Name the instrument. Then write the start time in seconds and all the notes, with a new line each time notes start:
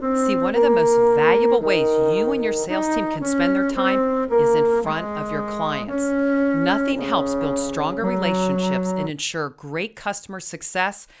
bassoon
0.00 C4
0.53 A#3
1.59 D#3
2.68 D#4
3.19 C#4
3.75 C4
4.29 A#3
4.83 G#3
5.86 C#4
6.97 C#3
8.01 F#3